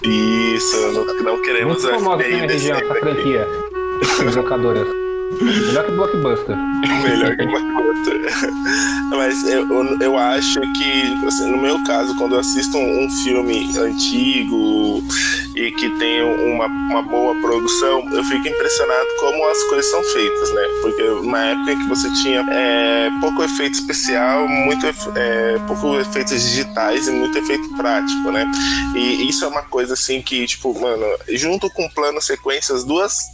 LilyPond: \new Staff \with { instrumentName = "clarinet" } { \time 4/4 \tempo 4 = 65 fis'2. gis'4 | fis'2 gis'4 cis'4 | dis'4 cis'2.~ | cis'1~ |
cis'4 dis'4 cis'8 dis'8 f'8 cis'8 | ais'4 gis'2 cis'4~ | cis'2 c'4 gis4~ | gis4 dis'4 cis'2 | }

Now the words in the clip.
Isso, não, não queremos Muito famosa na região, descendo essa franquia. As locadoras. Melhor que Blockbuster. Melhor que Blockbuster. Mas eu, eu, acho que, assim, no meu caso, quando eu assisto um, filme antigo e que tem uma, uma boa produção, eu fico impressionado como as coisas são feitas, né? Porque na época em que você tinha é, pouco efeito especial, muito é, pouco efeitos digitais e muito efeito prático, né? E isso é uma coisa assim que, tipo, mano, junto com plano sequência, as duas,